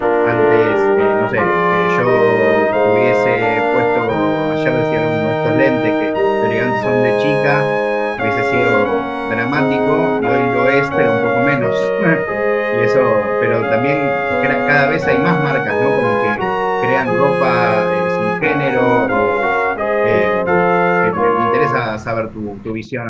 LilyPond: <<
  \new Staff \with { instrumentName = "trumpet" } { \time 4/4 \tempo 4 = 88 ais'2 d''4 dis''4 | f''2 g''2~ | g''4 ais''4 gis''2 | f''4 fis''2 f''4 |
fis''8 f''8 dis''2. | f''2 fis''4 gis''4 | ais''4 gis''2 fis''4 | f''4 dis''4 f''4 cis''4 | }
  \new Staff \with { instrumentName = "horn" } { \time 4/4 f'4 g'4 gis'4 ais'4 | c''4 ais'2.~ | ais'2 c''2 | gis'4 ais'4 gis'2 |
cis''2 c''2 | cis''2. b'4 | ais'4 c''2 ais'4 | gis'8 ais'8 c''2 ais'4 | }
  \new Staff \with { instrumentName = "trombone" } { \time 4/4 d'4. dis'8 f'4 dis'4~ | dis'4 d'4 dis'2~ | dis'1 | cis'2 dis'4 cis'4~ |
cis'4 ais'4 gis'2~ | gis'2 cis'4 dis'8 f'8 | fis'4 gis'2 cis'8 dis'8 | f'8 fis'8 gis'4 a'4 f'4 | }
  \new Staff \with { instrumentName = "tuba" } { \time 4/4 ais8 a8 g4 f4 g4 | gis4 ais4 dis2 | dis'4 g4 gis2 | cis'8 b8 ais4 c'4 cis'4 |
ais4 fis4 gis2 | cis'4 b4 ais4 gis4 | fis4 f2 ais8 c'8 | cis'4 gis8 fis8 f4 ais4 | }
>>